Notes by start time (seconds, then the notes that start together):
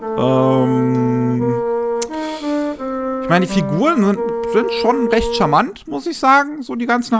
0.00 A3
1.38 A#3
2.08 D#4
2.40 D4
2.77 C4
3.47 G3
3.81 G#3
4.14 A#3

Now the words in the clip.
Ähm, ich meine, die Figuren sind, sind schon recht charmant, muss ich sagen, so die ganzen